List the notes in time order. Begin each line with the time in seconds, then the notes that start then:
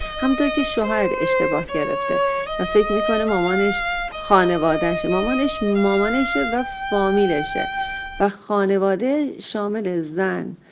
0.00 D#5
0.82 C5
1.68 C#5
2.46 D#5
3.28 F5
4.12 D#5
5.75 F5
6.57 G5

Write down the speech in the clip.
همطور که شوهرت اشتباه گرفته. و فکر می‌کنه مامانش خانوادهشه. مامانش مامانشه و فامیلشه. و خانواده شامل زن